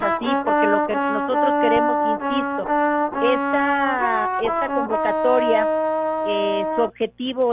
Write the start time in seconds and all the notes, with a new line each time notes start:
0.00 E4
0.24 C#4
0.45 D4
0.90 C#4
1.32 D4
2.19 C#4
2.67 D4
3.14 C#4
4.00 F#4
4.47 E4
4.67 C#4
4.90 D#4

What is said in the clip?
así, porque lo que nosotros queremos, insisto, esta, esta convocatoria, eh, su objetivo